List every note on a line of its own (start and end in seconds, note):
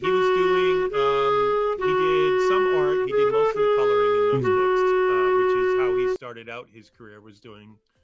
0.02 0.89 F#4
0.89 1.78 G#4
1.78 3.09 F#4
3.09 3.30 G#4
3.30 3.53 A4
3.53 4.40 G#4
4.40 6.16 F#4